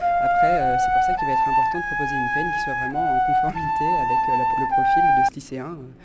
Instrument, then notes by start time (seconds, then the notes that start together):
flute
0.00 F5
0.57 F#5
1.16 A5
1.73 G#5
2.92 F#5
3.53 A5
4.70 G5